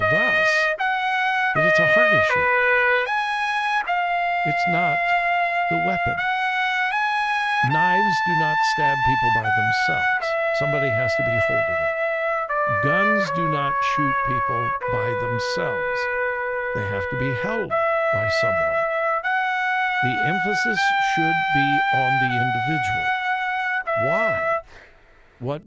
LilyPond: \new Staff \with { instrumentName = "trumpet" } { \time 4/4 \tempo 4 = 78 dis''4 fis''4 dis''4 b'4 | gis''4 f''2. | fis''4 gis''4 a''2~ | a''16 fis''4 e''2~ e''8.~ |
e''16 d''4 cis''2 b'8.~ | b'2. e''4~ | e''4 fis''2 g''4~ | g''4 fis''2 e''4 | }